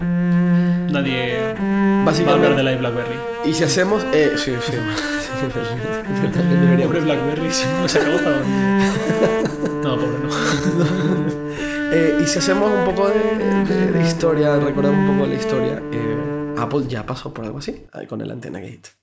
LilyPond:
\new Staff \with { instrumentName = "cello" } { \time 4/4 \tempo 4 = 114 f2 ais8 a8 g4 | a4 ais2~ ais8 c'8 | d'8 ais8 dis'8 d'8 c'8 ais8 a8 g8 | f4 ais4 c'4 d'4 |
g4 a4 d2~ | d2 d'4. cis'8 | b8 a4 g8 fis8 e8 d4 | g4 a4 d2 | }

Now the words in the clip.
Nadie va a Básicamente, hablar de la BlackBerry. y si hacemos... eh, sí, sí, también deberíamos... Pobre BlackBerry, siempre lo sacamos para lo mismo. No, pobre no. Eh, y si hacemos un poco de, de- de historia, recordamos un poco de la historia, eh, Apple ya pasó por algo así con el Antena Gate.